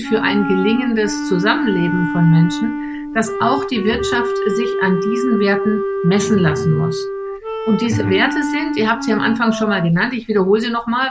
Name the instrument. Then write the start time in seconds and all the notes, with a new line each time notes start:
clarinet
0.00 C#4
0.98 D4
3.22 G4
3.72 F#4
3.95 G4
7.41 A4
7.90 D4
8.93 C#4
9.40 A3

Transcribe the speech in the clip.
für ein gelingendes Zusammenleben von Menschen, dass auch die Wirtschaft sich an diesen Werten messen lassen muss. Und diese mhm. Werte sind, ihr habt sie am Anfang schon mal genannt, ich wiederhole sie nochmal,